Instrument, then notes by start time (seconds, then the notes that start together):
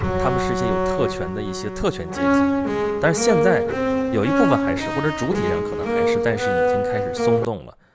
double bass
0.01 F#3
2.14 C#4
2.65 G#3
3.17 A#3
3.71 C4
4.23 C#4
4.78 D#4
5.33 G#3
5.84 A#3
6.37 B3
7.15 A#3